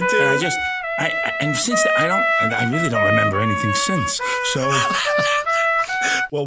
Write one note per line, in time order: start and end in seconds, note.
0.00 0.41 B4
0.41 0.82 F#5
0.82 1.66 E5
1.70 2.09 D#5
2.09 2.50 E5
2.50 2.71 F#5
2.72 2.93 E5
2.93 3.32 D#5
3.32 4.16 C#5
4.19 4.61 B4
4.61 5.03 C#5
5.05 5.45 D5
5.45 5.87 E5
5.87 6.29 F#5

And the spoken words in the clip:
do. And I just, I, I- and since I don't, and I really don't remember anything since. So Well,